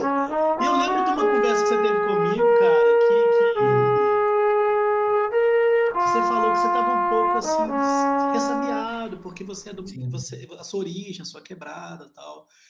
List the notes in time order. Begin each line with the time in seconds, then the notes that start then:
0.00 C#4
0.29 D#4
0.58 F4
0.87 F#4
1.19 G#4
2.37 A#4
3.55 G#4
5.31 A#4
5.94 F4
7.43 D#4
7.68 C#4